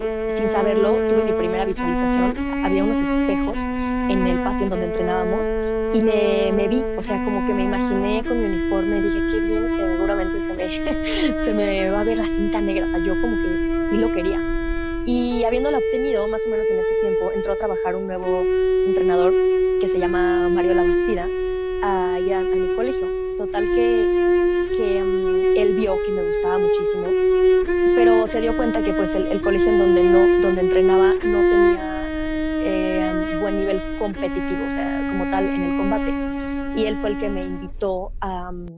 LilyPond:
\new Staff \with { instrumentName = "viola" } { \time 4/4 \tempo 4 = 51 a4. b8 cis'4 b4 | a2 b4 e'4~ | e'4 dis'4 e'2~ | e'4 a'2~ a'8 fis'8~ |
fis'4 f'4 fis'2 | f'4 fis'4 gis'4 fis'8 f'8 | dis'4 f'4 fis'8 f'8 dis'4~ | dis'4 cis'2. | }